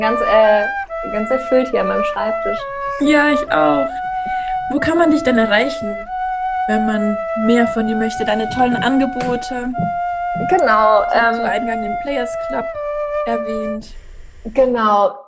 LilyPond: \new Staff \with { instrumentName = "flute" } { \time 4/4 \tempo 4 = 139 d''4 g''4 e''2 | d''4 e''4 cis''4 d''4 | e''4 fis''2 e''4~ | e''2 fis''2 |
e''2 fis''2~ | fis''2~ fis''8 f''4.~ | f''1 | e''4. d''2~ d''8 | }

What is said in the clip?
ganz äh, ganz erfüllt hier an meinem Schreibtisch. Ja, ich auch. Wo kann man dich denn erreichen, wenn man mehr von dir möchte? Deine tollen Angebote. Genau. Ähm, zu Eingang den Players Club erwähnt. Genau.